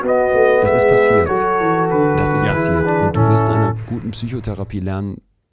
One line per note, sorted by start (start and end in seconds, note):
0.00 0.33 B3
0.00 1.27 B3
0.00 0.62 F#4
0.07 0.64 D#5
0.33 0.64 A3
0.64 1.27 G#3
0.64 1.26 G#4
0.64 1.25 E5
1.25 1.60 F#3
1.25 2.51 F#4
1.25 2.49 A4
1.25 1.87 C#5
1.60 1.91 E3
1.90 2.52 D3
1.90 3.14 B4
2.52 3.14 E3
2.52 2.83 E4
2.52 3.12 G#4
2.84 3.13 D4
3.12 3.77 A2
3.12 3.75 C#4
3.12 3.74 E4
3.12 3.76 A4